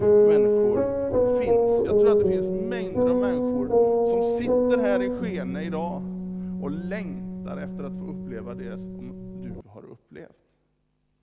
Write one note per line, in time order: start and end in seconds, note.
0.00 0.74 G#3
0.74 1.11 C#4
1.12 1.46 B3
1.46 1.83 A#3
1.89 2.21 G#3
2.21 2.94 F#3
2.94 3.68 B3
3.69 4.43 A#3
4.46 5.19 B3
5.19 9.61 F#3